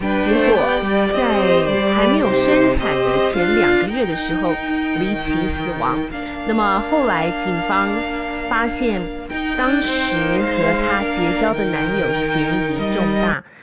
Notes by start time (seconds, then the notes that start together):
0.00 G3 D4 B4 G5
0.28 A3 C5
0.55 B3 G4 D5
0.81 G3
1.12 C4 D#5
1.38 C5
1.66 G3 D5
1.95 B4
2.18 C3 D#4 G4 C5
2.78 C4 G4 C5 D#5
3.33 D4 F4 F5
3.61 A#4
3.87 D#4 G5
4.97 D#3
6.10 A#3 D4 F5
9.28 D#4 G5
9.57 D4
9.86 C4 C5
10.12 A#3
10.39 G#3 F5
10.97 A#3 D4 A#4
11.50 D#3 D#4 G5
12.78 G3 D#5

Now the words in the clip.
结果在还没有生产的前两个月的时候离奇死亡。那么后来警方发现，当时和她结交的男友嫌疑重大。